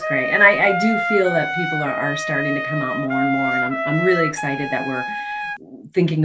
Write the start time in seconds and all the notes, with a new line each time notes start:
0.00 D#5
0.63 F5
1.24 F#5
1.85 D#5
3.09 F5
3.70 E5
4.36 G#5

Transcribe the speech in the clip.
great. And I, I do feel that people are, are starting to come out more and more. And I'm, I'm really excited that we're thinking